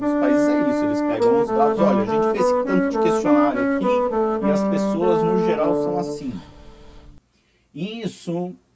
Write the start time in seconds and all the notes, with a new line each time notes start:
0.00 D4
1.18 A#3
1.46 A3
1.76 G3
2.05 A3
2.35 B3
2.63 C#4
2.92 A3
3.22 D4
3.52 C#4
3.81 B3
4.10 A3
4.40 G3
4.99 A3
5.58 D3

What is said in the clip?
dos países, é isso. Eles pegam os dados, olha, a gente fez tanto de questionário aqui e as pessoas, no geral, são assim. Isso